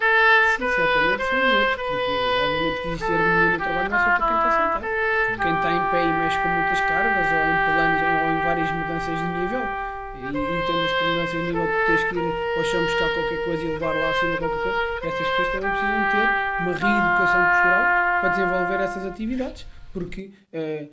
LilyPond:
\new Staff \with { instrumentName = "oboe" } { \time 4/4 \tempo 4 = 100 a'4 b'4 c''4 b'4~ | b'4 a'4 g'8 f'8 e'4 | a'4 g'2.~ | g'1~ |
g'4~ g'16 c''2 a'8.~ | a'16 ais'2~ ais'8. c''4 | ais'4 c''4 g'2 | f'1 | }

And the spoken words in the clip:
Sim, certamente são os outros, porque obviamente que existe ergonomia no trabalho não é só para quem está sentado. Claro. Quem está em pé e mexe com muitas cargas ou em planos ou em várias mudanças de nível, e entenda-se por mudanças de nível, tens que ir ao chão buscar qualquer coisa e levar lá acima qualquer coisa, essas pessoas também precisam ter uma reeducação postural para desenvolver essas atividades, porque eh,